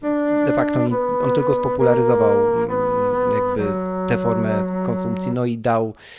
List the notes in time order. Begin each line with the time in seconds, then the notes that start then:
0.02 D4
0.90 B3
1.78 A#3
2.68 B3
3.57 F#3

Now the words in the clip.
de facto on, tylko spopularyzował mm, jakby tę formę konsumpcji, no i dał,